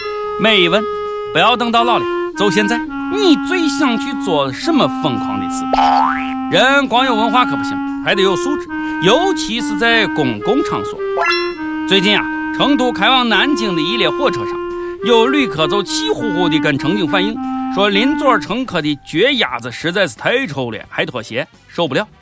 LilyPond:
\new Staff \with { instrumentName = "clarinet" } { \time 4/4 \tempo 4 = 104 gis'2. f'4 | dis'4 cis'2. | c'1 | cis'2 f'4 dis'4~ |
dis'8 d'8 dis'4 gis'4 g'8 f'8 | dis'2. f'4~ | f'2 g'4 f'8 dis'8 | d'4 dis'8 d'8 c'4 d'4 | }